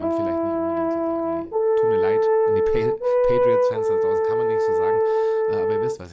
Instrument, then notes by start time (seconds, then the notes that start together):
horn
0.00 E4
1.51 A4
3.00 B4
3.73 A4